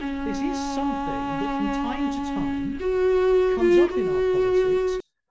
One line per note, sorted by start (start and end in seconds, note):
0.00 2.78 C#4
2.80 3.60 F#4
3.60 3.87 F4
3.90 5.00 F#4